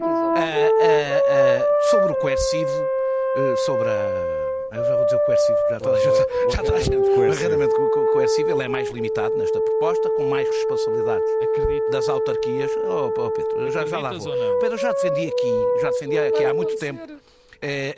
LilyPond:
\new Staff \with { instrumentName = "horn" } { \time 4/4 \tempo 4 = 114 e'4 a'4 cis''4 d''4 | c''1~ | c''4 d''2 c''4 | b'8 a'8 g'4 a'2~ |
a'8 gis'8 a'2.~ | a'1~ | a'2. b'4 | cis''4 b'4. a'4. | }